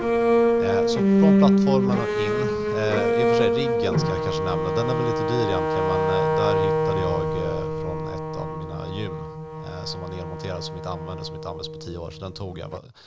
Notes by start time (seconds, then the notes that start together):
0.00 A#3
0.95 G3
1.94 G#3
2.95 A#3
3.95 D#3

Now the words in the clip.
Eh, Så från plattformen och in, eh, i och för sig riggen ska jag kanske nämna, den är väl lite dyr egentligen men eh, där hittade jag från ett av mina gym som var nedmonterad som inte användes, som inte användes på tio år. Så den tog jag.